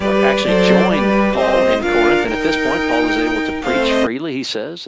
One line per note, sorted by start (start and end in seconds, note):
0.00 0.42 G3
0.00 0.44 G4
0.00 0.45 B4
0.00 1.36 D5
0.45 0.91 F#3
0.45 0.89 A4
0.45 0.91 C5
0.89 1.34 G3
0.89 1.80 G4
0.89 1.35 B4
1.34 1.79 C4
1.34 1.81 C5
1.34 1.82 D#5
1.81 2.28 D4
1.81 2.26 F4
1.81 3.63 A#4
1.81 2.27 F5
2.26 3.63 D#4
2.26 3.62 G5
3.62 4.07 A3
3.62 4.07 C4
3.62 4.07 C5
3.62 3.85 F5
3.87 4.07 D#5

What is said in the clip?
actually join Paul in Corinth. And at this point, Paul is able to preach freely, he says.